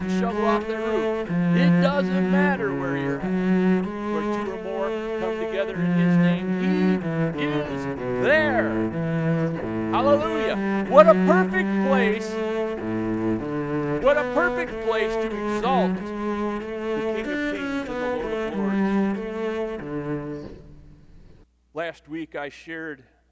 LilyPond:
\new Staff \with { instrumentName = "cello" } { \time 4/4 \tempo 4 = 94 fis8 gis8 a4 f4 fis4 | cis4 fis4 gis4 a4~ | a4 f4 fis4 e8 d8 | cis8 b,8 a,4 e4 a,4 |
a8 g8 fis4 g4 a4 | a,4 d4 b4 a4 | gis8 fis8 gis4 a4 d'8 cis'8 | b8 a8 g4 a4 d4 | }